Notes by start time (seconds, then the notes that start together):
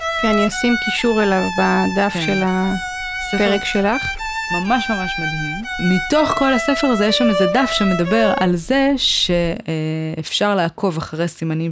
0.00 E5
0.51 F#5
0.97 A5
2.20 G5
2.47 F#5
3.92 G5
4.18 A5
4.64 G5
5.63 F#5
6.13 E5
7.07 D5
7.54 E5
8.04 C#5